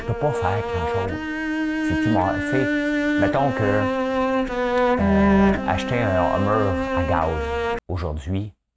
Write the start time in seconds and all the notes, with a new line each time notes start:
0.00 A#3
1.09 D#4
2.22 D4
3.35 C4
4.47 B3
4.98 G3
5.56 C4
7.22 A#3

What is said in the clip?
peut pas faire grand-chose. C'est immoral. Mettons que euh, acheter un Hummer à gaz aujourd'hui,